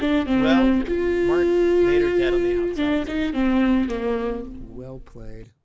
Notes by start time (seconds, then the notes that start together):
0.00 D4
0.26 C4
0.87 F4
2.76 D4
3.07 D#4
3.33 C4
3.88 A#3